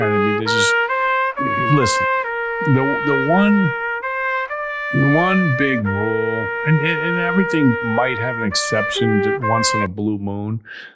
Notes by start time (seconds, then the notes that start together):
0.00 G#4
0.45 A#4
0.88 C5
1.36 C#5
1.81 C5
2.24 A#4
4.02 C5
4.49 D5
5.84 A#4
8.51 D5
8.96 G4
9.42 C5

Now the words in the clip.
I mean, there's just listen. The the one one big rule, and and everything might have an exception once in a blue moon,